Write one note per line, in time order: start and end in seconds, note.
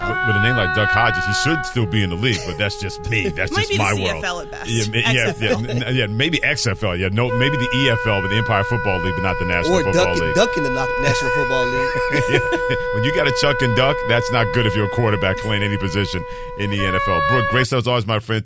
0.00 1.75 F#4
1.75 7.26 G#4
7.27 16.76 B4
16.76 17.65 C#5